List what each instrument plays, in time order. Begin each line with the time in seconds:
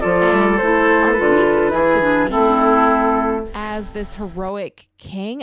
0.00 bassoon F3, clarinet F4, oboe A4, flute D5
0.32 bassoon G3
0.57 bassoon A3, clarinet E4, flute C5
1.12 clarinet F4, flute B4
1.19 bassoon D3
1.72 bassoon E3, clarinet E4, oboe G#4
2.01 clarinet D4
2.28 clarinet C4, oboe E4, flute A4
2.34 bassoon A3